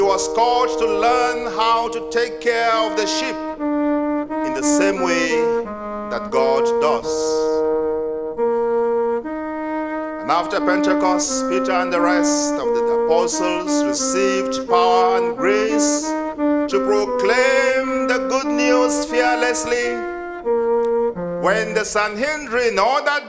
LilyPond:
\new Staff \with { instrumentName = "bassoon" } { \time 4/4 \tempo 4 = 88 dis1 | dis'4~ dis'16 d'4 dis'8 d'8 c'8 ais16~ | ais16 gis4 ais4 dis4.~ dis16~ | dis16 ais4~ ais16 dis'2 d'8~ |
d'8 c'4 d'4 ais4 dis'8 | d'8 c'4 ais4 c'8 d'8 dis'8 | d'8 c'8 b4 c'4 d'4 | dis'4 f'4 ais4 f4 | }